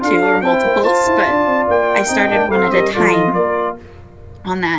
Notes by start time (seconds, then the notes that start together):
0.00 D4 F4 A4 F5
0.21 D4
0.41 C4 E4 C5 G5
0.63 A#3
0.83 F4 A5
1.06 E4
1.26 D4 D5
1.46 C4
1.67 A#3 G5
2.07 C4 D#4 D#5
2.29 A#3 D4
2.47 A3 C4 C5 F5
2.71 G3 A#4 D#5
2.92 F3 F4 A4 D5
3.12 D#5
3.33 A#3 A#4 D5